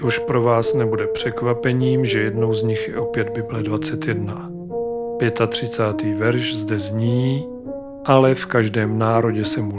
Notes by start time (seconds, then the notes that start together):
0.02 A#3
0.63 A3
1.19 A#3
1.79 A3
2.05 G3
2.34 A3
2.94 A#3
3.54 D#3
4.10 F3
4.70 A#3
5.89 D#4
6.77 C#4
7.05 B3
7.65 C#4
8.24 F#3
8.82 F#4
9.11 F4
9.41 D#4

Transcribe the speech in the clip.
už pro vás nebude překvapením, že jednou z nich je opět Bible 21. 35. verš zde zní, ale v každém národě se mu